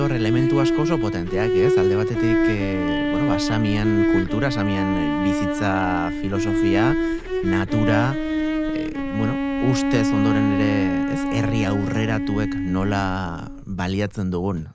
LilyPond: \new Staff \with { instrumentName = "viola" } { \time 4/4 \tempo 4 = 141 e'2. fis'4~ | fis'4 e'4 d'2~ | d'4 e'4 d'2~ | d'2. e'4~ |
e'4 fis'8 e'8 d'4 dis'4~ | dis'4 cis'2.~ | cis'1~ | cis'1 | }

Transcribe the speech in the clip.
hor elementu asko oso potenteak, ez? Alde batetik, e, bueno, ba, samian kultura, samian bizitza filosofia, natura, e, bueno, ustez ondoren ere, ez? Herri aurreratuek nola baliatzen dugun